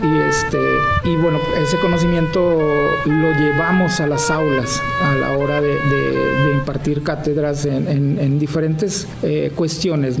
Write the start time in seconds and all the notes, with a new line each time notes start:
0.00 A4
0.52 D5
1.02 B4
2.58 C#5
3.07 G#4
4.12 A#4
4.37 C5
4.61 C#5
5.39 C5
5.61 C#5
6.13 C5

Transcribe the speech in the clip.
Y, este, y bueno, ese conocimiento lo llevamos a las aulas a la hora de, impartir cátedras en, en, diferentes eh, cuestiones.